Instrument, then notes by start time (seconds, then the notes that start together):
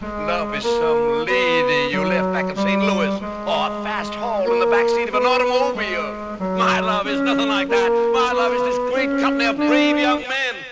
bassoon
0.01 G#3
0.62 A#3
1.26 B3
1.91 F#3
2.55 G3
3.20 G#3
4.44 A#3
5.11 B3
5.74 G#3
6.38 F#3
7.03 C#4
7.68 A#3
8.27 B3
8.95 C#4
9.56 D4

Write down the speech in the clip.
Love is some lady you left back in St. Louis, or a fast haul in the back seat of an automobile. My love is nothing like that. My love is this great company of brave young men